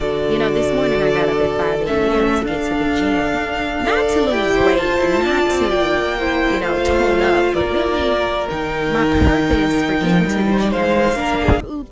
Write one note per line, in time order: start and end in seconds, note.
0.00 1.85 D3
0.00 1.86 F#4
0.00 3.84 A4
0.00 1.84 D5
1.86 2.43 A3
1.86 2.45 C#4
1.86 2.45 E5
2.43 4.29 D4
2.43 3.83 D4
2.43 4.29 F5
3.83 4.30 A4
3.83 4.54 D5
4.29 4.78 E4
4.29 4.78 G4
4.29 4.76 G5
4.55 5.25 C5
4.77 4.98 F4
4.77 6.18 F4
4.77 5.69 A5
4.98 5.21 E4
5.23 5.46 D4
5.23 6.18 D5
5.49 5.72 C4
5.69 6.59 A#3
5.69 6.62 G5
6.18 6.64 E4
6.18 7.54 C5
6.59 7.52 A3
6.59 8.48 F4
6.59 7.54 F5
7.54 8.47 A#3
7.54 10.45 A#4
7.54 8.47 D5
8.48 10.00 D#3
8.48 11.15 D#4
8.48 10.70 G5
10.00 10.24 F3
10.26 10.71 G3
10.49 10.59 C5
10.59 10.71 D5
10.71 11.13 G#3
10.71 11.17 C5
10.71 11.60 F5
11.13 11.59 A#3
11.13 11.60 D4
11.13 11.41 A#4
11.42 11.60 G#4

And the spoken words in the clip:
You know, this morning I got up at 5 a.m. to get to the gym, not to lose weight and not to, you know, tone up, but really my purpose for getting to the gym was to prove